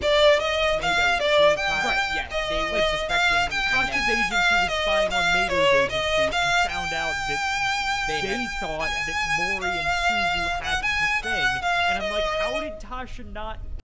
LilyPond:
\new Staff \with { instrumentName = "violin" } { \time 4/4 \tempo 4 = 150 d''4 dis''4 f''4 d''4 | g''4.~ g''16 dis''2 f''16~ | f''8. g''4 gis''4 f''4 dis''16~ | dis''8. f''4 cis''4 dis''4 f''16~ |
f''8. g''2.~ g''16~ | g''2 gis''2 | f''2~ f''8 fis''8 gis''4 | fis''4 f''4 dis''2 | }